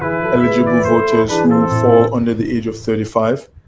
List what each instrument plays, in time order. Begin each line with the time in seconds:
0.00 tuba E3, trombone E4, horn G#4, trumpet B4
0.21 tuba F#3, horn A4
0.40 tuba G#3, horn B4, trumpet E5
0.61 tuba E3, trumpet D5
0.84 tuba A3, trumpet C5
1.08 horn A4
1.28 tuba E3, trombone D4, horn G#4, trumpet B4
1.49 trombone C4, trumpet A4
1.69 tuba A2, horn E4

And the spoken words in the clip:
eligible voters who fall under the age of 35